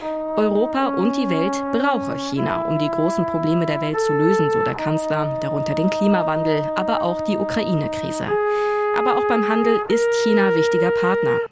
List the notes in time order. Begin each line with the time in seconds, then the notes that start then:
0.00 D#4
0.79 C#4
2.36 E4
3.93 A4
4.77 D#4
8.28 G#4
9.88 A#4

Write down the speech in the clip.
Europa und die Welt brauche China, um die großen Probleme der Welt zu lösen, so der Kanzler, darunter den Klimawandel, aber auch die Ukraine-Krise. Aber auch beim Handel ist China wichtiger Partner.